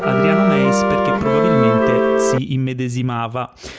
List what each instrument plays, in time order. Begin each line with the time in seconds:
0.00 double bass G3, trombone G4, clarinet A#4 E5
0.57 trombone F4, clarinet D5
1.17 double bass A3, trombone E4, clarinet A4 C5
1.80 clarinet G4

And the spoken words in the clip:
Adriano Meis perché probabilmente si immedesimava.